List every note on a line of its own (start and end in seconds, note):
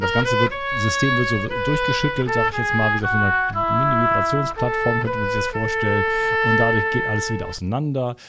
0.00 0.24 A#4
0.24 0.49 B4
0.50 1.49 C#5
1.49 2.24 B4
2.26 2.51 A4
2.52 3.02 G#4
3.02 3.52 F#4
3.53 4.54 E4
4.56 5.05 A4
5.05 5.52 B4
5.52 7.54 A4